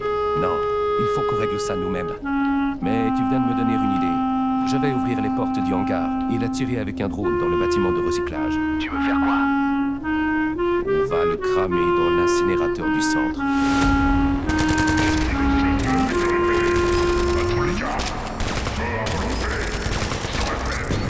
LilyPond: \new Staff \with { instrumentName = "clarinet" } { \time 4/4 \tempo 4 = 108 gis'1 | cis'4 c'2.~ | c'1~ | c'4 f'2 dis'4 |
cis'2 dis'4 f'8 g'8 | gis'8 fis'8 f'2 dis'4 | cis'2 dis'4. cis'8~ | cis'8 c'8 f'2. | }